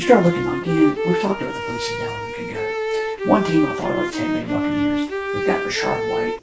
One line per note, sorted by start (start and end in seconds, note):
0.01 0.65 F4
0.65 0.95 G4
0.95 1.27 A4
1.27 2.53 A#4
2.53 3.17 A4
3.18 3.82 G4
3.83 4.12 F4
4.12 4.44 D#4
4.47 5.09 D4
5.09 5.73 G4
5.74 6.38 A4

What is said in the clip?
start looking again. We've talked about the places Dalvin could go. One team I thought about the Tampa Bay Buccaneers. They've got Rachaad White,